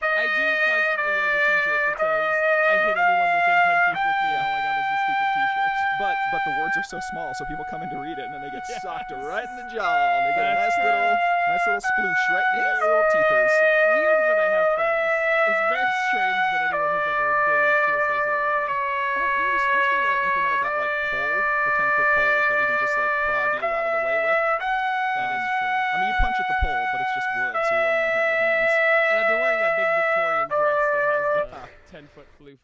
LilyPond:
\new Staff \with { instrumentName = "trumpet" } { \time 4/4 \tempo 4 = 61 dis''4 d''4 dis''4 f''4 | g''2. fis''4~ | fis''2 f''2 | fis''4 dis''2 e''4 |
fis''4 d''2 cis''4~ | cis''4 d''2. | e''4 fis''2. | e''2. d''4 | }